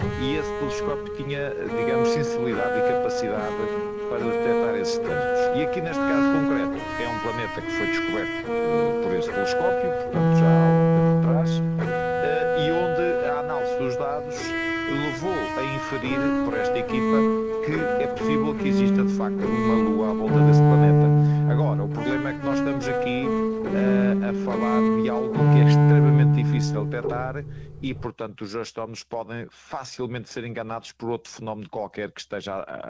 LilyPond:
\new Staff \with { instrumentName = "double bass" } { \time 4/4 \tempo 4 = 71 gis2 ais4 b4 | gis4 ais4 b4 cis'4 | dis'4 e'4 ais4 b4 | e2 b2~ |
b4 e'4 dis'4 cis'8 b8 | a4 b8 a8 g4 a4 | d2 d'8 cis'8 b8 a8 | g4 a4 d2 | }